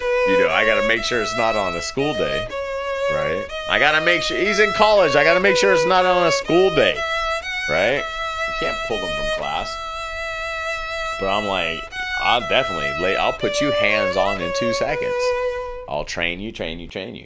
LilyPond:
\new Staff \with { instrumentName = "violin" } { \time 4/4 \tempo 4 = 121 b'4 cis''4 e''2 | dis''4 cis''2 dis''4~ | dis''4 e''4 cis''4 b'4 | cis''4 dis''4 e''4 fis''4 |
e''2 dis''4 e''4~ | e''1 | fis''4 e''2 d''4 | cis''8 d''16 e''16 cis''4 b'2 | }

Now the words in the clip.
You know, I got to make sure it's not on a school day, right? I got to make sure he's in college. I got to make sure it's not on a school day, right? You can't pull them from class. But I'm like, I'll definitely lay, I'll put you hands on in two seconds. I'll train you, train you, train you.